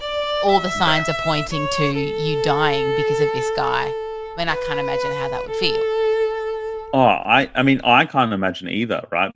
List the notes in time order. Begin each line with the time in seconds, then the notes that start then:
0.00 D5
0.48 E5
1.50 C#5
1.94 A4
4.49 B4
5.47 A4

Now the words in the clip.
all the signs are pointing to you dying because of this guy, I mean, I can't imagine how that would feel. Oh, I I mean, I can't imagine either, right?